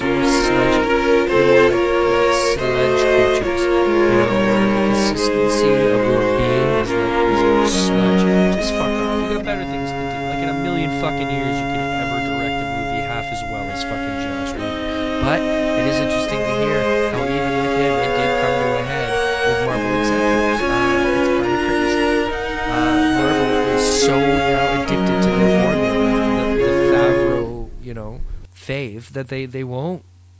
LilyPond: <<
  \new Staff \with { instrumentName = "violin" } { \time 4/4 \tempo 4 = 70 ais'4. c''8 cis''4 dis''4 | cis''2 c''2 | ais'4 dis''2 f''4~ | f''1~ |
f''4 dis''2. | f''2 fis''4 gis''4~ | gis''4 ais''4 fis''2 | f''4 dis''2 cis''4 | }
  \new Staff \with { instrumentName = "violin" } { \time 4/4 f'4 ais'8 a'8 ais'4 c''4 | ais'2 gis'4 fis'4 | f'4 ais'4 gis'2~ | gis'1~ |
gis'2. c''4 | cis''2. c''4 | cis''8 b'8 ais'2 gis'4~ | gis'4 ais'4 gis'2 | }
  \new Staff \with { instrumentName = "viola" } { \time 4/4 cis'8 dis'8 f'2 fis'4 | f'4 dis'2. | cis'2 c'4 cis'4~ | cis'1~ |
cis'4 dis'2 gis'4~ | gis'2 ais'4 dis'4 | f'2 dis'2 | cis'4. c'16 ais16 c'4 f'4 | }
  \new Staff \with { instrumentName = "cello" } { \time 4/4 ais8 c'8 cis'8 c'8 ais4 a4 | ais8 gis8 g4 gis4. a8 | ais8 gis8 fis4 gis4 cis4~ | cis1 |
cis'4 c'2 gis4 | cis'4 b4 ais4 gis4 | cis'4 d'4 dis'4 c'4 | cis'4 fis4 gis4 cis4 | }
>>